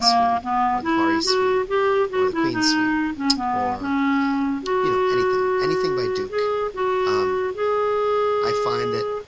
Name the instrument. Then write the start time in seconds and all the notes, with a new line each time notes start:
clarinet
0.00 A#3
0.42 B3
0.82 E4
1.23 F#4
1.67 G4
2.09 F#4
2.32 E4
2.51 D#4
3.15 C#4
3.36 B3
3.80 C#4
4.63 F#4
6.29 G#4
6.73 F#4
7.54 G#4